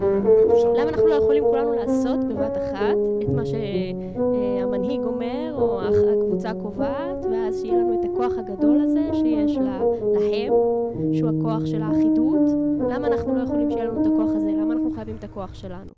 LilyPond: \new Staff \with { instrumentName = "tuba" } { \time 4/4 \tempo 4 = 129 g8 a8 ais4 a4 ais4 | c'4 cis'4 gis4 cis4 | fis4 b2. | ais8 gis4 fis4 cis'4 fis'8~ |
fis'8 f'4 fis'4 d'4 dis'8 | d'8 c'8 ais8 gis4 ais4 dis8~ | dis4. dis'4 d'4 b8 | ais8 c'8 d'8 ais8 dis'2 | }